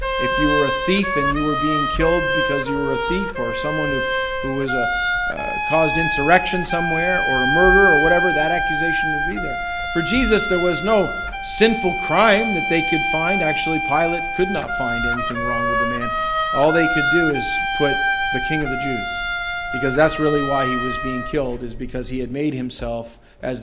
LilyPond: \new Staff \with { instrumentName = "oboe" } { \time 4/4 \tempo 4 = 90 c''4. cis''8 dis''4 c''4 | ais'4 c''2 f''4 | gis''2 g''2~ | g''2 f''2~ |
f''4 g''2.~ | g''2 f''8. dis''16 cis''4 | dis''4 f''4 g''2 | f''2 dis''2 | }